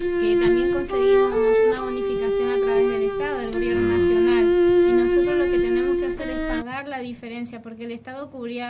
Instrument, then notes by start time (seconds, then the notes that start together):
viola
0.00 F4
0.89 G4
1.31 A4
1.77 G4
3.53 F4
6.18 D#4